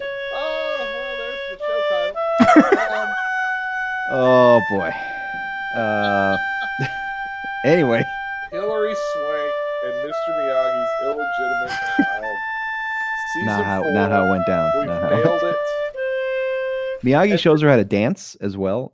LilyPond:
\new Staff \with { instrumentName = "clarinet" } { \time 4/4 \tempo 4 = 113 cis''2. d''4 | e''4 fis''2. | a''4 g''2.~ | g''1 |
d''2. e''4~ | e''4 f''4 g''4 a''4~ | a''2 g''8 f''8 e''4 | d''2 c''2 | }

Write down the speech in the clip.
oh, well, there's the show title. Um, Oh boy. Uh anyway. Hilary Swank and Mr. Miyagi's illegitimate child. Season not how four. not how it went down. We've Not how- nailed it. Miyagi shows her how to dance as well.